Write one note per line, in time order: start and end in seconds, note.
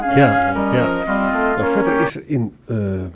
0.00 1.04 C#4
0.00 0.53 C#4
0.00 0.52 G#4
0.00 0.53 F5
0.53 0.78 G3
0.53 1.05 A#4
0.53 1.58 D#5
0.78 1.04 F3
1.04 1.32 G3
1.04 1.56 C4
1.04 1.83 F4
1.32 1.58 A3
1.57 2.10 A#3
1.57 2.09 C#4
1.57 2.10 C#5
1.84 2.10 G4